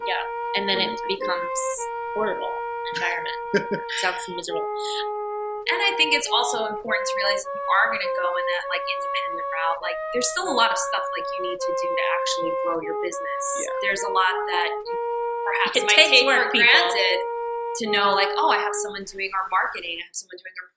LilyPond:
\new Staff \with { instrumentName = "saxophone" } { \time 4/4 \tempo 4 = 101 ais'2 c''4 ais'4~ | ais'2.~ ais'8 gis'8~ | gis'4. ais'4 gis'4 c''8~ | c''8 cis''4 c''4 cis''4.~ |
cis''8 dis''4 cis''2 c''8~ | c''4. gis'8 cis''4 c''8 ais'8 | gis'4 ais'4. gis'4. | ais'2 gis'2 | }